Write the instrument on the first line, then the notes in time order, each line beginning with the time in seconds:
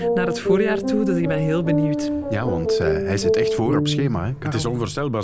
tuba
0.00 A#3
0.44 G3
0.82 C4
1.23 C#4
1.65 D4
2.21 C#4
2.44 B3
2.63 A3
2.81 G3
3.21 A3
3.66 D3